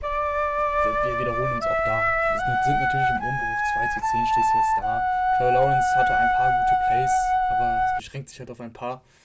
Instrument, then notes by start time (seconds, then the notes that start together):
flute
0.01 D5
1.60 E5
2.38 F#5
3.19 G#5
4.00 A5
4.80 F#5